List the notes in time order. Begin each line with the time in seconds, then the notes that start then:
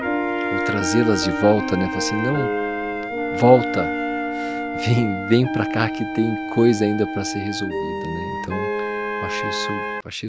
0.00 D4 F4 A#4 F5
0.77 D#4 G5
1.21 D4
1.56 C4 C5
1.92 A#3
2.32 G#3 F5
3.09 A#3 D4 A#4
5.41 D#4 G5
7.69 G3 A#5
8.49 G#3 C5 G#5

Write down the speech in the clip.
Ou trazê-las de volta, né? Falar assim, não, volta, vem vem para cá que tem coisa ainda para ser resolvida, né? Então, acho isso, achei